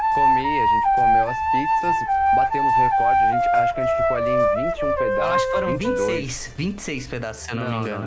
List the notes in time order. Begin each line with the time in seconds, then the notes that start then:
0.00 A5
0.42 A#5
0.84 G5
1.25 A5
2.07 G5
2.50 A5
2.91 G5
3.32 F5
3.74 E5
4.15 D5
4.55 E5
4.77 D5
4.96 C5
5.82 B4